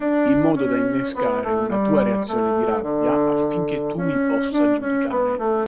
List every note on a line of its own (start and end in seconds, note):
0.00 0.55 D4
0.55 1.11 C#4
1.15 1.43 B3
1.43 1.69 A3
1.69 2.26 G3
2.27 2.82 A3
2.82 3.95 D3
3.96 4.52 C#4
4.52 4.80 D4
4.80 5.08 C#4
5.09 5.38 B3
5.38 5.66 A3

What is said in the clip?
in modo da innescare una tua reazione di rabbia affinché tu mi possa giudicare.